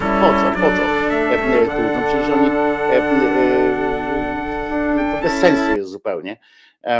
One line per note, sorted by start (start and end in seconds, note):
0.00 0.53 G3
0.00 0.53 C#4
0.00 0.57 E4
0.00 0.54 A4
0.54 0.82 F#3
0.54 1.37 D4
0.54 5.76 A4
0.54 1.09 D5
0.85 1.10 D3
1.09 1.63 A3
1.09 1.64 E5
1.41 1.65 C#4
1.63 4.66 D3
1.63 5.21 D4
1.63 4.97 F#5
4.69 5.23 D4
4.97 5.22 G5
5.21 5.76 C#4
5.21 5.76 E4
5.21 5.76 A5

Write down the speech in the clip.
po co, po co tłucą? Przecież oni to bez sensu jest zupełnie.